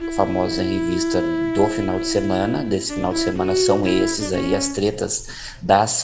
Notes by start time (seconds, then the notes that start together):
0.00 E4
2.88 D4
3.11 E4
3.35 F#4
3.83 E4
4.20 D4
4.31 C#4